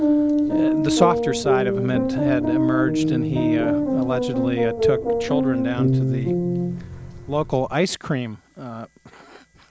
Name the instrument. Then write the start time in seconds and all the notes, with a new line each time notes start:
tuba
0.00 D4
0.49 D#4
0.96 A#3
1.44 G3
1.93 C4
2.17 D4
2.43 D#4
2.85 D#3
3.35 D#4
3.62 D4
3.85 C4
4.09 B3
4.33 C4
4.56 A#3
4.77 A3
5.05 A#3
5.28 C4
5.76 C3
6.24 F3